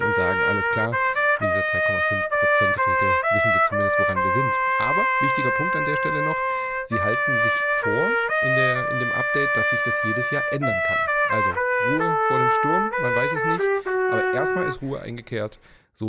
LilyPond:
\new Staff \with { instrumentName = "trumpet" } { \time 4/4 \tempo 4 = 130 ais'2 c''8 d''8 dis''4~ | dis''4 d''4 c''4 e''4 | d''4 c''2.~ | c''2. d''4~ |
d''4 ais'4 dis''4 d''4~ | d''2. e''4 | d''8 c''8 b'4 a'2 | b'4 a'8 g'8 fis'2 | }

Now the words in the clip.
und sagen, alles klar, mit dieser 2,5% Regel wissen wir zumindest, woran wir sind. Aber wichtiger Punkt an der Stelle noch, sie halten sich vor in, der, in dem Update, dass sich das jedes Jahr ändern kann. Also Ruhe vor dem Sturm, man weiß es nicht, aber erstmal ist Ruhe eingekehrt. So